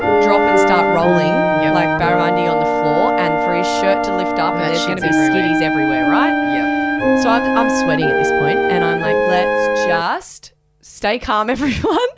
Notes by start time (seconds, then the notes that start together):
0.00 G#3 D4 A#4 F5
0.50 G3
1.01 F3 D#4 G5
1.51 D#3
1.99 A#3 D4 F5
4.98 D#4 G5
6.00 D4
6.98 C4 C5 G#5
8.00 A#3 G4 G5
8.98 G#3 C5 G#5